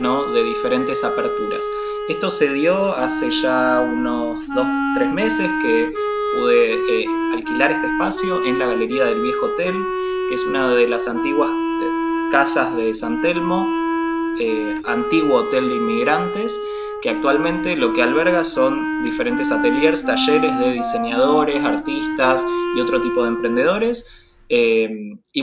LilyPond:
\new Staff \with { instrumentName = "clarinet" } { \time 4/4 \tempo 4 = 81 gis'1 | dis'2 cis'4 dis'4 | gis'4 fis'8 e'8 dis'4 fis'4 | gis'4 fis'2 e'4~ |
e'4. dis'8 e'4. dis'8 | gis'2. dis'4 | e'4 dis'4 d'4 c'4 | ais8 c'8 d'8 dis'8 f'2 | }